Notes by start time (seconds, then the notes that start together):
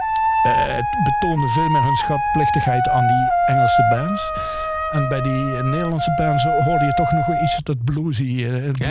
0.00 A5
0.68 G#5
1.35 A#5
2.00 G#5
2.65 F#5
3.30 F5
3.95 D#5
5.96 F5